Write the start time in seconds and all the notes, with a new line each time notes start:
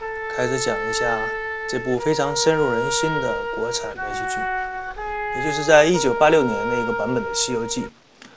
0.00 A4
1.98 A#4
3.95 F#4
4.96 G#4
5.92 A#4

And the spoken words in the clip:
开始讲一下这部非常深入人心的国产连续剧，也就是在一九八六年那个版本的《西游记》。